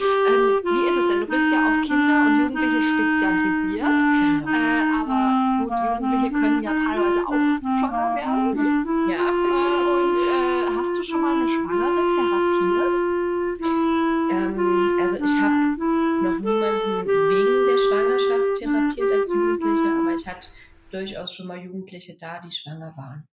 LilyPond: \new Staff \with { instrumentName = "clarinet" } { \time 4/4 \tempo 4 = 95 g'4 f'4 dis'4 d'4 | dis'2 d'4 dis'4 | c'4 ais8 c'8 d'8 dis'8 f'8 d'8 | c'8 ais8 c'8 d'8 e'8 f'4.~ |
f'4. e'4 f'4.~ | f'4. e'4. f'4 | d'4 e'4 a'4 g'4~ | g'4. d'8 g'8 f'8 e'4 | }